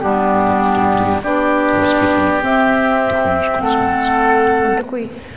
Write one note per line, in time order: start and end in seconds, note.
0.00 1.23 G3
0.00 1.21 B3
0.00 1.21 D4
0.00 1.20 G4
1.23 2.42 B3
1.23 2.42 D4
1.23 3.63 G4
1.23 2.43 D5
2.42 4.81 C4
2.42 3.61 C4
2.42 3.60 E5
3.60 4.81 A3
3.60 4.81 A4
3.60 4.80 F#5